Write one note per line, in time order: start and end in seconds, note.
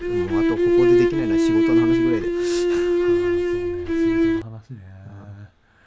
0.00 0.28 F4
0.29 0.56 E4
0.56 1.11 F4
1.12 2.21 E4
2.21 3.86 F4
3.87 4.42 E4